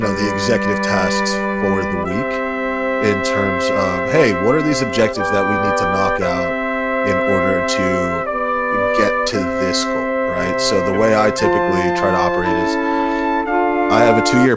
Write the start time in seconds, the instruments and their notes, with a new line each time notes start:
0.00 bassoon G3, saxophone G4, flute B4, trumpet D5
2.04 bassoon C4, flute C5, trumpet E5
5.14 bassoon B3, flute D5, trumpet G5
6.20 bassoon C4, flute C5, trumpet E5
8.25 bassoon B3, flute D5, trumpet D5
9.31 bassoon C4, flute C5, trumpet E5
10.32 bassoon C3
11.37 bassoon F3, saxophone F4, trumpet A5
12.41 bassoon C#4, saxophone E4, flute A4
13.45 bassoon D4, saxophone F4, trumpet F5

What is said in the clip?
know, the executive tasks for the week in terms of hey what are these objectives that we need to knock out in order to get to this goal right? So the way i typically try to operate is i have a two year